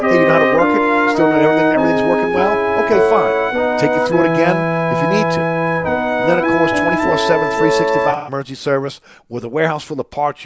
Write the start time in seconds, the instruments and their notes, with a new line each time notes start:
0.00 tuba C4, trombone G4, horn C5, trumpet D#5
0.58 tuba D4, trombone F4, horn A#4, trumpet F5
1.13 trombone D#4, tuba D#4, trumpet F#5
1.74 tuba C4, horn G#4, trumpet G#5
2.33 tuba C#4, trombone E4
2.91 tuba A3, horn C#5, trumpet F#5
3.51 tuba B3, trombone D#4, horn B4
4.09 tuba E3, trombone E4, trumpet G#5
5.82 tuba B3, trombone D#4, trumpet F#5
6.39 trombone E4, tuba E4, trumpet G#5
6.72 tuba D4
6.86 tuba D#4
6.98 tuba C#4, horn A4, trumpet A5
7.55 tuba A3, horn C#5